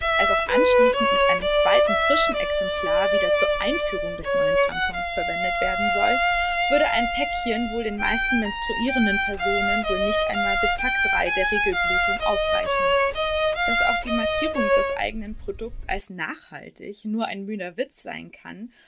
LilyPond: \new Staff \with { instrumentName = "violin" } { \time 4/4 \tempo 4 = 128 e''4 b'4 cis''4 d''4 | e''4 d''2.~ | d''4 cis''4 fis''8 f''4.~ | f''1~ |
f''4 g''4 ais''4 g''4 | f''4 dis''4 f''4 g''4 | gis''4 f''4 dis''4 cis''4 | dis''4 f''4 dis''4 cis''4 | }